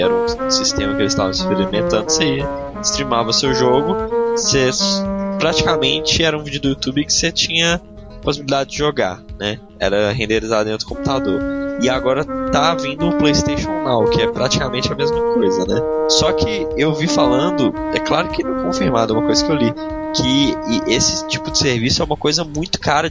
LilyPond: \new Staff \with { instrumentName = "bassoon" } { \time 4/4 \tempo 4 = 88 ais8 c'8 cis'4 fis8 f8 dis8 cis8 | gis4 a4 ais8 gis8 g4 | dis4 gis2.~ | gis1 |
cis'2 c'4 d'4 | dis'8 ais8 gis4 ais4 dis4~ | dis4 d'4 dis'4 c'4 | d'4 dis'2. | }